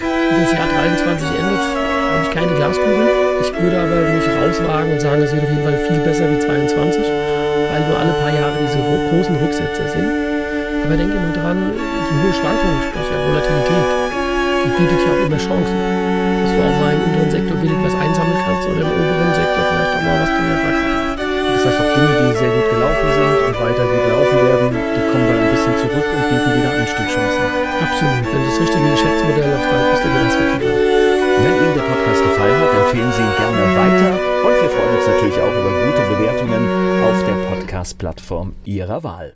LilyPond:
<<
  \new Staff \with { instrumentName = "violin" } { \time 4/4 \tempo 4 = 51 g''4 fis''8 e''8 d''4 e''4 | fis''1~ | fis''2 a''4 gis''4~ | gis''4 fis''2 a''4 |
g''2 fis''4 e''4 | d''4 e''4 fis''4. g''8 | a''4 g''4 fis''4 e''4 | fis''8 e''8 d''8 cis''8 d''4 cis''4 | }
  \new Staff \with { instrumentName = "violin" } { \time 4/4 b'4 cis''4 b'4 a'4~ | a'1~ | a'2 cis''4 d''4 | cis''8 b'8 a'2 cis''4 |
d''4 e''4 d''4 cis''4 | b'4 a'2 b'4 | cis''4 b'4 a'8 b'8 ais'8 b'8 | cis''4 b'8 ais'8 b'4 ais'4 | }
  \new Staff \with { instrumentName = "viola" } { \time 4/4 e'4 cis'4 fis'4 e'4 | d'1~ | d'2 e'4 fis'4 | f'4 cis'2 fis'4~ |
fis'4 e'4 fis'8 a'4 g'8 | fis'4 e'4 d'2 | e'4 d'8 e'8 fis'4 g'4 | fis'1 | }
  \new Staff \with { instrumentName = "cello" } { \time 4/4 e'8 d'8 ais4 b4 cis'4 | d'2 d2 | d'2 cis'4 b4 | cis'4 fis2. |
b4 cis'4 d'4 a4 | b4 cis'4 d'4 b4 | a4 b8 cis'8 d'4 cis'8 b8 | ais8 fis8 b4 b,4 fis4 | }
>>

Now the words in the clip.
Wie das Jahr 23 endet, habe ich keine Glaskugel. Ich würde aber mich rauswagen und sagen, das wird auf jeden Fall viel besser wie 22, weil nur alle paar Jahre diese großen Rücksetzer sind. Aber denke immer dran, die hohe Schwankung, sprich ja Volatilität, die bietet ja auch immer Chancen. Dass du auch mal im unteren Sektor billig was einsammeln kannst oder im oberen Sektor vielleicht auch mal was teuer verkaufen kannst. Das heißt auch Dinge, die sehr gut gelaufen sind und weiter gut laufen werden, die kommen dann ein bisschen zurück und bieten wieder Einstiegschancen. Absolut, wenn sie das richtige Geschäftsmodell aufs langfristige Perspektive haben. Wenn Ihnen der Podcast gefallen hat, empfehlen Sie ihn gerne weiter und wir freuen uns natürlich auch über gute Bewertungen auf der Podcast-Plattform Ihrer Wahl.